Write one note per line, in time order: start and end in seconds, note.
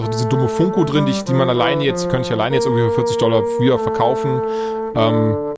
0.01 0.93 A3
0.93 1.23 G3
1.25 1.54 F3
1.54 1.84 E3
1.86 2.48 F3
2.49 3.72 A#3
3.72 4.93 A3
4.93 5.55 D3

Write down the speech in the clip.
Da ist diese dumme Funko drin, die, die man alleine jetzt, die könnte ich alleine jetzt irgendwie für 40 Dollar wieder verkaufen. Ähm,